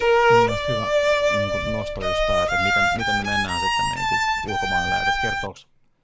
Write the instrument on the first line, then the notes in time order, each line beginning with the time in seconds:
violin
0.00 A#4
0.48 D5
2.01 D#5
2.48 F5
2.99 G5
3.24 G#5
3.47 A#5
3.96 A5
4.48 G5